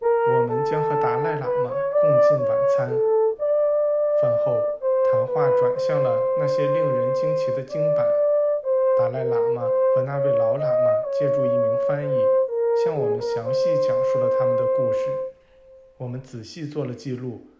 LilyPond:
\new Staff \with { instrumentName = "horn" } { \time 4/4 \tempo 4 = 125 ais'4 a'2 b'8 cis''8 | d''4 cis''4 a'4 d''4~ | d''2 c''4 b'4 | c''1 |
d''2 c''4 ais'4 | c''4 cis''4 dis''4 cis''4~ | cis''4 c''4 ais'4 gis'8 ais'8 | c''1 | }